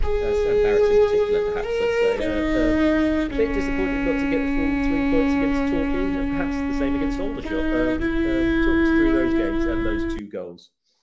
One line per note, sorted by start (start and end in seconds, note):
0.02 1.63 G#4
1.63 2.18 A#4
2.19 3.29 D#4
3.30 7.43 C#4
7.44 7.99 D#4
7.99 10.19 E4